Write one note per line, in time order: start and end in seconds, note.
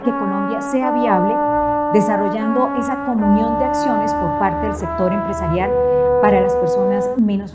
0.00 0.80 C#4
0.80 2.37 D4
2.37 3.17 C#4
3.18 4.78 D4
4.80 5.60 E4
5.61 7.19 B3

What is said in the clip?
que Colombia sea viable desarrollando esa comunión de acciones por parte del sector empresarial para las personas menos